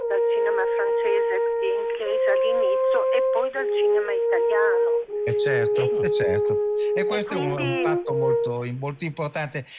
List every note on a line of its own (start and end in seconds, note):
0.00 2.02 A#4
2.03 3.54 C5
3.54 4.04 G#4
4.04 5.05 A#4
5.08 7.31 G#4
7.31 7.57 F#4
7.58 8.05 F4
8.05 8.55 A#4